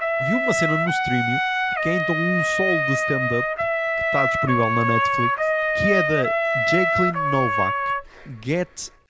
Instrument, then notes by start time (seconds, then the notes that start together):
trumpet
0.00 E5
0.87 F#5
1.76 D#5
3.57 E5
4.47 C#5
5.37 D#5
6.23 E5
7.14 C#5